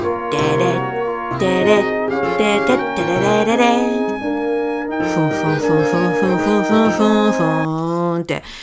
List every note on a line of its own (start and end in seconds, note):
0.00 1.42 A#3
0.00 0.72 F4
0.00 1.40 A#4
0.00 1.38 C#5
0.72 1.06 F#4
1.06 1.41 F4
1.38 2.11 C4
1.38 2.11 D#4
1.38 2.78 G#4
1.38 2.08 D#5
2.10 3.50 C#4
2.10 2.80 C#4
2.10 2.78 F5
2.78 3.49 A#3
2.78 3.48 A#4
2.78 3.47 G5
3.47 4.19 C4
3.47 4.20 D#4
3.47 4.19 G#4
3.47 4.87 G#5
4.20 4.86 A#3
4.20 4.89 D4
4.20 6.97 A#4
4.86 5.56 D#4
4.86 5.58 D#4
4.86 5.60 G5
5.58 6.28 A#3
5.58 6.28 D4
5.58 6.29 G#5
6.28 6.97 D#4
6.28 7.65 D#4
6.28 6.99 G5
6.97 7.65 C4
6.97 7.65 C5
6.97 7.65 G#5